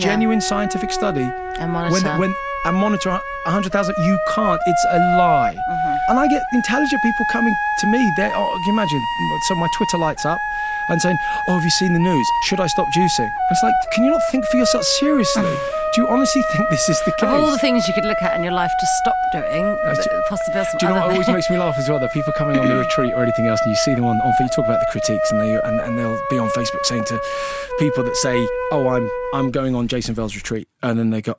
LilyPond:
\new Staff \with { instrumentName = "flute" } { \time 4/4 \tempo 4 = 65 fis'2 cis''2 | dis''4 f''4 fis''4 gis''4~ | gis''4 ais''2 gis''4~ | gis''4 ais''8 gis''4 fis''8 e''8 dis''8 |
cis''4 dis''2 e''4 | fis''4 dis''4 e''2 | dis''4 e''4 fis''8 e''8 dis''4 | cis''2 b'2 | }